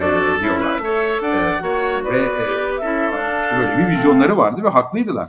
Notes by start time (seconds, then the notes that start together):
0.00 D4 F#4 A4 D5
0.40 C#4 E4 E5
0.59 B4
0.78 A3 A4 C#5
1.20 D4 D5 F#5
1.59 A#3 F#4 C#5
2.03 B3 B4 D5
2.45 G4
2.76 C#4 A4 E5
2.82 E4
3.10 D4 F5
3.91 A3 C4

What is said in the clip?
diyorlardı. Ve işte böyle bir vizyonları vardı ve haklıydılar.